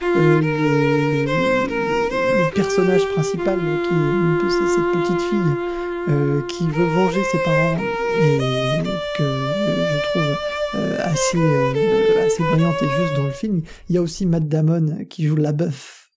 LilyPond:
\new Staff \with { instrumentName = "violin" } { \time 4/4 \tempo 4 = 143 f'4 ais'2 c''4 | ais'4 c''4 g'2 | f'1~ | f'1 |
ais'4 c''4. ais'4. | dis''4 d''2.~ | d''2~ d''8 c''8 b'4 | a'4. b'8 cis''2 | }